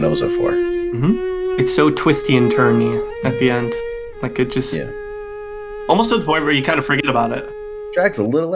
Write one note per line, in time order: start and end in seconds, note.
0.00 1.03 F4
1.04 2.07 F#4
2.07 3.10 G#4
3.10 4.12 A#4
4.12 8.26 G#4